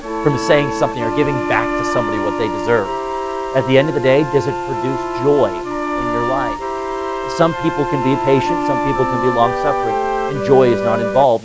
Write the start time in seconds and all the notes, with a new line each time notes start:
0.00 A3 E4 C#5 A5
0.95 D4 F4 D5
1.89 A#5
2.81 E4 G4 C5
3.74 F4 A5
4.71 E4
5.64 D4 D5 A#5
6.57 E4 G4 C5
7.49 F4 A5
8.00 E4
8.44 D4 D5
8.93 C4
9.37 B3 G4 G5
9.86 A3 C5
10.32 G3 B4 D5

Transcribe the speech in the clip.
from saying something or giving back to somebody what they deserve. At the end of the day, does it produce joy in your life? Some people can be patient, some people can be long suffering, and joy is not involved.